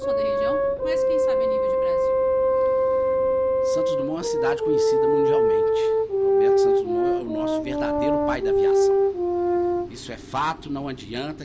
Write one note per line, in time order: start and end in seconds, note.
0.00 0.76 C#5
0.78 4.20 C5
4.20 4.58 A#4
4.58 6.09 A4
6.09 6.84 G4
6.84 7.22 F4
7.26 7.63 D#4
7.63 8.38 D4
8.38 9.13 G4
9.13 9.89 F4